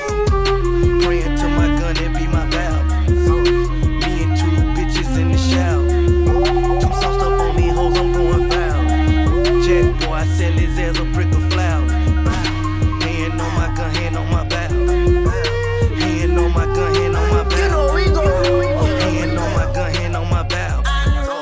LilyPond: \new Staff \with { instrumentName = "viola" } { \time 4/4 \tempo 4 = 98 gis'8 g'8 f'4 d'4 dis'4~ | dis'4 f'4 dis'2~ | dis'16 c'4 f'2 g'8.~ | g'16 f'2 dis'4 f'8.~ |
f'16 dis'2.~ dis'8.~ | dis'1 | f'4 ais'4 dis'8 f'8 g'4 | gis'8 g'4. f'8 dis'4. | }